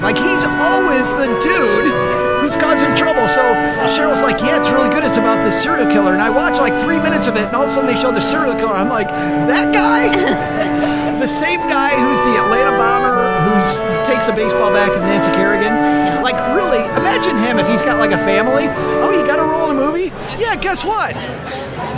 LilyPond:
<<
  \new Staff \with { instrumentName = "flute" } { \time 4/4 \tempo 4 = 96 b'2 cis''4 d''4 | e''4 fis''4 e''4 d''4 | e''4 fis''2 e''4~ | e''2 fis''2~ |
fis''2 a''2 | g''4 fis''4 e''4 d''4 | e''4 fis''4 e''8 d''8 cis''4 | d''4 e''4 d''2 | }
  \new Staff \with { instrumentName = "oboe" } { \time 4/4 fis'2 cis''4. b'8 | a'2~ a'8 g'8 fis'4 | a'2 b'2 | a'1~ |
a'2. d''4~ | d''8 cis''8 d''4 cis''4 b'4 | a'2 b'4 a'4~ | a'1 | }
  \new Staff \with { instrumentName = "clarinet" } { \time 4/4 d'2 fis'2 | e'4 d'4 cis'4 d'4 | e'4 d'2. | cis'2 d'2~ |
d'2~ d'8 e'8 fis'4 | g'4 a'2 fis'4 | e'4 d'8. cis'16 b4 e'4 | d'16 a16 d'4 cis'8 fis'2 | }
  \new Staff \with { instrumentName = "bassoon" } { \time 4/4 b,4 b4 ais4 b4 | cis'4 d'4 a4 b4 | cis'4 d'4 b4 g4 | a2 d'2~ |
d'2~ d'8 cis'8 b4 | e4 fis8 g8 a4 b4 | cis'4 d'4 gis4 a4 | fis8 d8 a8 a,8 d2 | }
>>